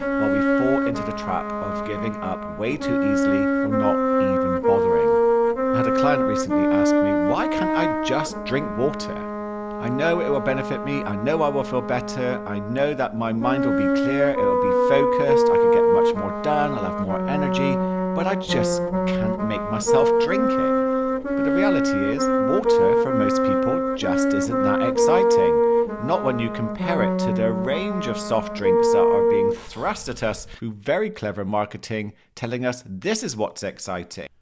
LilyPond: \new Staff \with { instrumentName = "bassoon" } { \time 4/4 \tempo 4 = 65 cis'4 gis2 cis'4 | c'4 ais4 c'4 d'4 | dis'4 gis2.~ | gis2~ gis8 cis'4 b8~ |
b8 ais4 gis4 fis4. | f8 fis8 gis8 ais8 c'4 cis'4 | c'8 ais8 c'4 cis'8 c'8 ais4 | gis4 fis4 gis4 ais4 | }